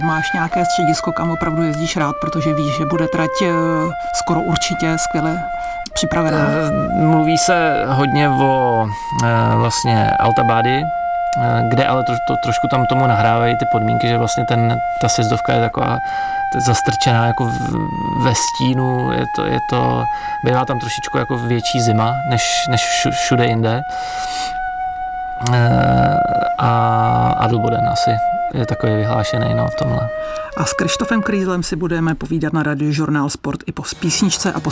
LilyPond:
\new Staff \with { instrumentName = "flute" } { \time 4/4 \tempo 4 = 61 g''8 f''8 e''4 d''4 c''4 | f''2 dis''4 f''4 | g''4 ais''4 g''4 f''4~ | f''1 |
g''2 ais''4 gis''4~ | gis''2 f''2 | fis''2 f''4 fis''4 | f''4 dis''2 cis''4 | }